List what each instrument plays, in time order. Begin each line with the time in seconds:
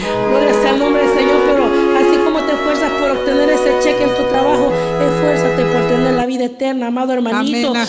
0.00 cello G#3, trombone D#4, viola G#4, violin B4
0.76 cello A#3, trombone C#4, viola F#4, violin A#4
1.16 cello B3
1.55 cello C#4, viola F4, violin G#4
2.35 cello A#3, viola F#4, violin E5
3.10 trombone B3, violin D#5
3.16 cello B3
3.90 cello B2
4.67 cello E3, viola G#4, violin E5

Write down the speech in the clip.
Gloria sea el nombre del Señor, pero así como te esfuerzas por obtener ese cheque en tu trabajo, esfuérzate por tener la vida eterna, amado hermanito.